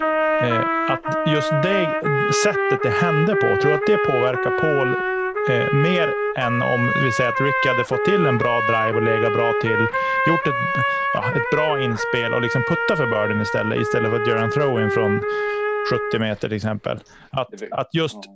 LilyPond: \new Staff \with { instrumentName = "trumpet" } { \time 4/4 \tempo 4 = 118 dis'4 e'4 dis'2 | gis'4 g'8 gis'4 g'4 gis'8~ | gis'8 fis'2 gis'4.~ | gis'8 cis''2 c''4 gis'8~ |
gis'8 cis''4 gis'4. ais'8 c''8~ | c''8 cis''4. b'16 ais'16 b'8 gis'8 ais'8~ | ais'2. gis'4~ | gis'4 g'4 gis'2 | }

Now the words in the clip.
Eh, att just det sättet det hände på, tror du att det påverkar Paul eh, mer än om vi säger att Rick hade fått till en bra drive och legat bra till, gjort ett, ja, ett bra inspel och liksom putta för börden istället, istället för att göra en throw-in från 70 meter till exempel. Att, att just